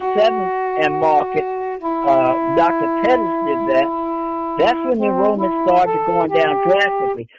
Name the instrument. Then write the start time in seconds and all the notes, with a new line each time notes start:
saxophone
0.00 F#4
1.78 E4
4.96 C4
5.36 E4
5.84 A4
6.26 G4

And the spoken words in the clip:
7th and Market, uh, Dr. Pettus did that. That's when the enrollment started going down drastically.